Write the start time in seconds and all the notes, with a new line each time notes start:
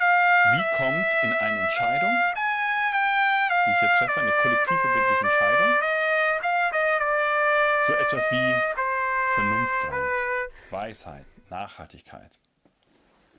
0.00 F5
0.58 E5
1.75 F5
2.35 G#5
2.92 G5
3.49 F5
4.08 D5
4.67 C5
5.23 D5
5.81 D#5
6.42 F5
6.72 D#5
6.99 D5
8.15 D#5
8.77 C5
9.91 B4